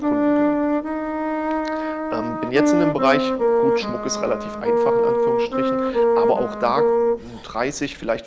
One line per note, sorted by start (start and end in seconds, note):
0.00 0.83 D4
0.83 2.52 D#4
2.53 2.95 D4
2.97 3.38 C4
3.38 3.80 A#3
3.81 4.63 G#3
4.63 5.47 A#3
5.50 5.93 C4
5.93 6.33 A#3
6.33 6.73 G#3
6.73 7.16 A#3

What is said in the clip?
Kunden gehören. Ähm, bin jetzt in dem Bereich, gut, Schmuck ist relativ einfach in Anführungsstrichen, aber auch da 30, vielleicht